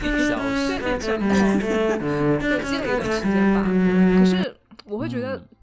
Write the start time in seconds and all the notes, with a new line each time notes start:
0.02 D4
0.37 C#4
0.81 B3
1.01 A3
1.20 G3
1.61 A3
2.00 D3
2.40 D4
2.62 C#4
2.85 B3
3.02 A3
3.23 G3
3.64 F#3